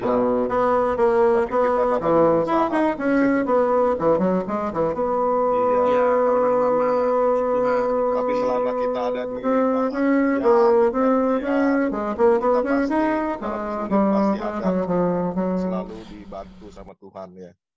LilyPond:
\new Staff \with { instrumentName = "bassoon" } { \time 4/4 \tempo 4 = 121 b,4 b4 ais4 b4 | e4 e'8 dis'8 cis'4 b4 | e8 fis8 gis8 e8 b2~ | b1~ |
b2. c'4 | cis'4 ais4 c'4 cis'4 | gis8 ais8 b8 cis'8 dis'4 gis4 | g4 gis8 fis8 f4 fis4 | }